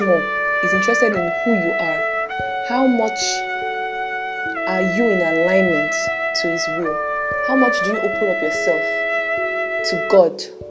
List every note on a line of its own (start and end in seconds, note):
0.00 1.13 D5
1.15 2.28 E5
2.29 4.55 F#5
4.55 6.81 E5
6.83 7.93 D5
7.93 10.19 E5